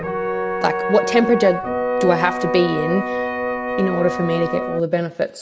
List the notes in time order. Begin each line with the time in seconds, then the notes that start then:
0.00 F#3 F#4 A#4 C#5
1.63 B3 B4 D#5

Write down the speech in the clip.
like, what temperature do I have to be in in order for me to get all the benefits.